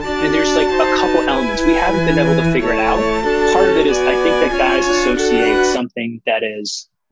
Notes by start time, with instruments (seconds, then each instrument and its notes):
0.00 cello D4, viola F#4, violin D5 A5
0.69 cello D#4, violin C5
0.99 violin B4
1.28 cello E4, viola E4, violin G#5
1.95 cello E3
2.60 cello A3, violin C#5 A5
3.22 cello D4, viola F#4, violin A4
3.53 cello C#4
3.86 cello B3, violin D5 G#5
4.48 cello C#4, viola F4, violin C#5
4.85 cello D4
5.15 viola F#4, violin A4 F#5
5.45 violin B4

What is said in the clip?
And there's like a couple elements. We haven't been able to figure it out. Part of it is I think that guys associate something that is